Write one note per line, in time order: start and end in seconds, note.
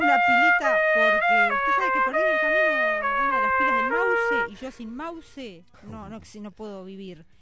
0.00 0.60 F5
0.62 1.21 D#5
1.21 1.49 F5
1.49 1.79 C#5
1.80 2.10 C5
2.12 3.02 D#5
3.02 3.31 C#5
3.31 3.90 C5
3.90 4.50 A#4